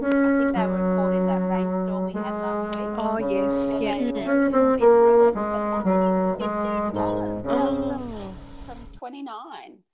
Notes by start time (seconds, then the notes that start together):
0.00 C#4
0.55 F#3
2.13 G#3
3.18 C#3
4.24 C#4
4.51 C4
4.79 A#3
5.34 G#3
5.84 F#3
6.39 G#3
6.92 G#2
7.43 C#3